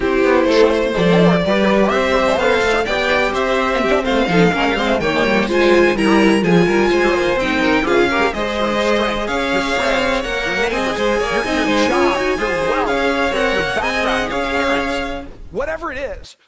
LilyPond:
<<
  \new Staff \with { instrumentName = "violin" } { \time 4/4 \tempo 4 = 126 c''2 d''2 | e''4 f''4 g''4 e''4~ | e''8 f''2 g''4 gis''8~ | gis''8 ais''4 gis''2 g''8~ |
g''8 f''4 dis''2 f''8~ | f''4. fis''4 gis''4.~ | gis''2. f''4 | fis''4 gis''8 fis''8 f''2 | }
  \new Staff \with { instrumentName = "violin" } { \time 4/4 g'4 a'8 c''4. b'4 | c''2 d''4 c''4 | g'8 c''8 a'8 ais'8 c''8 cis''4 c''8~ | c''8 ais'4 gis'8 ais'8 c''4. |
ais'8 gis'8 ais'8 c''2 cis''8~ | cis''2~ cis''8 dis''8 c''8 cis''8 | dis''8 c''8 cis''4 c''4 cis''4~ | cis''4 dis''4 cis''2 | }
  \new Staff \with { instrumentName = "viola" } { \time 4/4 e'2 a'4 g'4~ | g'4 a'4 g'2 | c'4 dis'8 cis'8 c'8 ais4 f'8~ | f'8 e'4 f'2 dis'8~ |
dis'8 f'8 g'8 gis'2~ gis'8~ | gis'4. ais'4 gis'4. | dis'4 f'8 fis'8 gis'2 | ais'4 gis'2. | }
  \new Staff \with { instrumentName = "cello" } { \time 4/4 c'8 b8 a4 f4 g4 | c'4 b8 a8 b4 c'4~ | c'8 a8 f8 ais8 gis8 dis8 g8 gis8~ | gis8 g4 f8 g8 gis8 ais8 c'8~ |
c'8 cis'4 gis2 cis'8~ | cis'8 c'4 ais4 c'8 gis8 ais8 | c'8 gis8 cis'8 dis'8 f'8 dis'8 cis'4 | c'8 ais8 c'4 cis'2 | }
>>